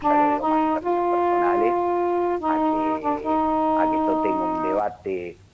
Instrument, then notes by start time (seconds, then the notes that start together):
saxophone
0.02 D4
0.40 D#4
0.80 F4
2.39 D#4
2.99 D4
3.22 D#4